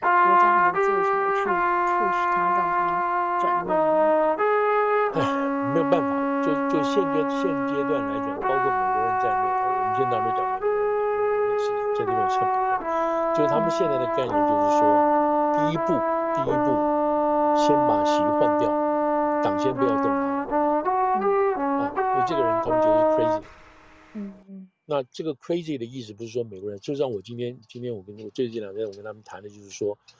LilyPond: \new Staff \with { instrumentName = "trombone" } { \time 4/4 \tempo 4 = 82 f'4 g'4 f'2~ | f'4 dis'4 gis'4 cis'4~ | cis'2.~ cis'8 fis'8~ | fis'2~ fis'8 gis'4.~ |
gis'8 fis'4 e'2 d'8~ | d'4. e'4 d'4.~ | d'2. cis'4 | d'8 fis'8 g'8 cis'8 fis'8 e'8 dis'4 | }